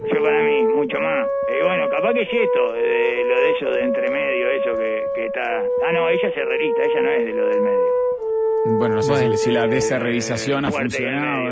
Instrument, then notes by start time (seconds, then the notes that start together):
horn
0.00 A4
0.89 C#5
2.26 B4
2.73 A#4
3.14 B4
3.62 C#5
5.48 B4
6.36 A#4
7.27 B4
8.17 A4